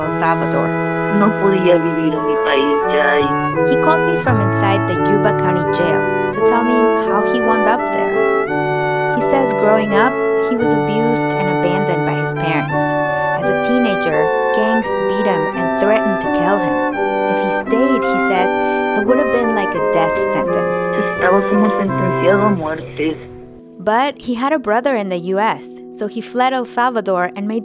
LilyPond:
<<
  \new Staff \with { instrumentName = "trumpet" } { \time 4/4 \tempo 4 = 85 b'2. cis''4 | d''8 cis''8 b'4 a'2 | b'4 cis''4 d''4 e''4 | fis''4 e''2 fis''4~ |
fis''4. g''8 a''4 g''4 | a''4 ais''4 a''2 | g''4 e''8 f''8 g''4 dis''8 d''8 | c''4 d''2 c''4 | }
  \new Staff \with { instrumentName = "horn" } { \time 4/4 gis'2. a'4~ | a'4 gis'4 e'4 fis'4 | g'8 fis'8 e'4 fis'4 g'4 | fis'4 b'4 a'2~ |
a'2 d''2 | c''4 b'4 e''4 d''8 c''8 | b'4 g'2. | c''2 b'4 g'4 | }
  \new Staff \with { instrumentName = "trombone" } { \time 4/4 e'1 | fis'4 b4 cis'4 d'4~ | d'4 a4. d'4 cis'8 | d'2 cis'4 d'4~ |
d'4. e'8 fis'4 g'4 | fis'4 g'2 fis'4 | d'4 c'4 d'4 c'8 d'8 | dis'4 gis'4 g'8 f'8 e'4 | }
  \new Staff \with { instrumentName = "tuba" } { \time 4/4 e2. a4 | fis8 d8 e4 a,4 d4 | g4 a4 fis8 b8 g8 a8 | d4 g4 a4 d4~ |
d2 d'8 cis'8 b4 | a4 g4 c'4 d'4 | g4 c'4 b4 c'8 ais8 | gis8 g8 f4 g4 c4 | }
>>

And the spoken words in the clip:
El Salvador. No podía vivir en mi país ya. He called me from inside the Yuba County Jail to tell me how he wound up there. He says growing up, he was abused and abandoned by his parents. As a teenager, gangs beat him and threatened to kill him. If he stayed, he says, it would have been like a death sentence. Estaba como sentenciado a muerte. But he had a brother in the US, so he fled El Salvador and made